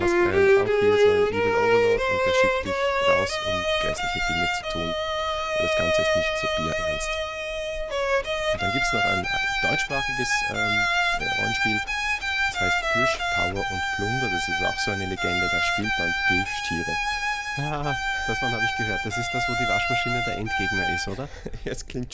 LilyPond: \new Staff \with { instrumentName = "violin" } { \time 4/4 \tempo 4 = 91 f'8 g'8 gis'4 ais'4 c''4 | cis''4 dis''4 f''4 dis''4~ | dis''1 | cis''8 dis''8 f''4 g''4 gis''4 |
f''4 g''4 gis''8 g''8 f''8 e''8 | f''8 g''2~ g''8 f''4 | g''4 gis''2 g''4~ | g''4 f''2 g''4 | }